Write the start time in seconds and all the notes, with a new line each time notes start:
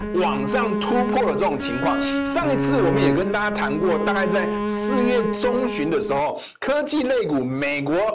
0.00 G#3
1.59 C#4
2.40 C#3
3.19 G#3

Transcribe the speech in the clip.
往上突破的这种情况，上一次我们也跟大家谈过，大概在四月中旬的时候，科技类股美国